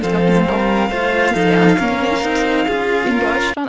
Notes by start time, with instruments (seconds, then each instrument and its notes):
0.00 cello F3 C4, violin A4 F5
0.46 cello G3, violin A#4
0.88 cello A3 F4, violin C5
1.33 cello F3 D#4, violin A4
1.78 cello A#3 C#4, violin A#4
2.22 cello C4 D#4
2.66 cello C#4 F4, violin G#4
3.10 violin A#4